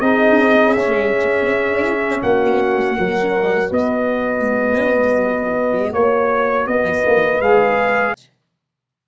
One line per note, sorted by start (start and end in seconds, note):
0.00 0.74 C4
0.00 0.75 D#4
0.00 2.22 G#4
0.00 0.73 D#5
0.73 2.22 C#4
0.73 2.97 C#4
0.73 2.21 E5
2.22 2.96 A#3
2.22 2.97 F#4
2.22 3.70 F#5
2.97 3.71 F#3
2.97 7.41 F#4
2.97 3.70 A#4
3.70 5.93 B3
3.70 5.92 B4
3.70 5.93 D#5
5.93 6.67 A#3
5.93 6.67 C#5
6.67 7.04 B3
6.67 8.14 B4
6.67 7.41 D#5
7.06 7.40 A#3
7.40 8.14 G#3
7.40 8.14 G#4
7.40 8.14 F5